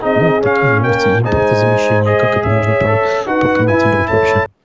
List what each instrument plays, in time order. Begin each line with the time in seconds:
0.00 tuba C4, trombone D#4, horn G#4, trumpet D#5
0.40 tuba C#4, trombone C#4, trumpet F5
0.82 tuba A#3, horn A#4, trumpet G5
1.23 tuba G#3, trombone D#4, horn C5, trumpet G#5
2.04 trombone G#4, trumpet D#5
2.43 tuba C#4, trumpet E5
2.49 horn C#5
2.86 trombone A4
3.26 tuba D#4, trombone F#4, horn B4, trumpet F#5
3.67 trombone E4, tuba E4, trumpet G#5
4.07 tuba A3, horn C#5, trumpet A5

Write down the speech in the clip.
Ну, вот такие новости импортозамещения. Как это можно прокомментировать вообще?